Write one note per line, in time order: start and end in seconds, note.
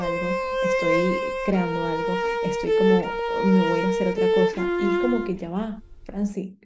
0.00 1.52 C5
1.53 2.65 A#4
2.65 3.02 A4
3.02 4.15 A#4
4.15 4.53 A4
4.56 5.32 F4